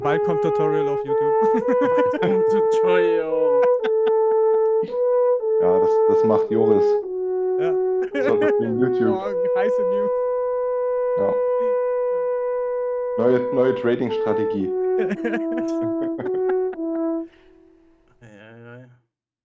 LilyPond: \new Staff \with { instrumentName = "horn" } { \time 4/4 \tempo 4 = 111 gis'2 a'4 b'4 | a'2 b'4 a'4~ | a'4 b'4 a'2 | gis'4 fis'2 gis'4 |
fis'4 b'2.~ | b'1~ | b'2 a'4 fis'4 | e'2 fis'4 e'4 | }